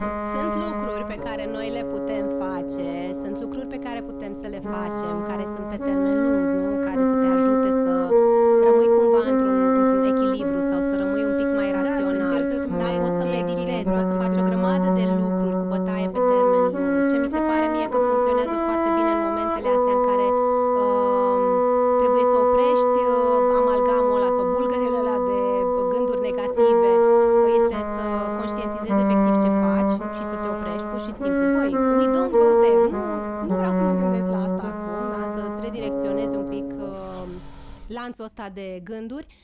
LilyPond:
\new Staff \with { instrumentName = "bassoon" } { \time 4/4 \tempo 4 = 52 gis4 cis2. | gis4 cis'4 c'4 ais4 | c'4 cis'2 f4 | fis2 b8 cis'8 dis'8 b8 |
e'4 b2.~ | b2. ais4 | gis4 g4 gis4 cis'8 c'8 | ais8 gis8 fis4 gis4 cis4 | }